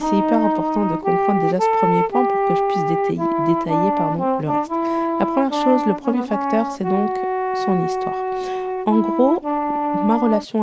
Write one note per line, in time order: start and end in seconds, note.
0.00 1.02 D#4
1.02 1.54 G4
1.57 2.09 A4
2.09 3.13 G4
3.14 3.65 E4
3.65 4.16 D4
4.16 4.42 C4
4.44 4.66 D4
4.66 5.44 E4
5.47 5.99 D4
6.00 6.13 C#4
6.13 6.25 B3
6.25 6.77 C#4
6.79 8.85 F#4
8.85 9.37 E4
9.39 10.44 D4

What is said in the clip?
c'est hyper important de comprendre déjà ce premier point pour que je puisse détailler, détailler pardon, le reste. La première chose, le premier facteur, c'est donc son histoire. En gros, ma relation